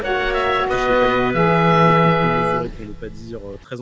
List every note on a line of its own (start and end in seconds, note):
0.00 0.65 A#3
0.00 1.33 F#4
0.00 0.67 C#5
0.00 0.33 F#5
0.33 0.66 E5
0.69 1.34 B3
0.69 2.64 B4
0.69 1.33 D#5
1.33 2.64 E3
1.33 2.64 G#4
1.33 2.63 E5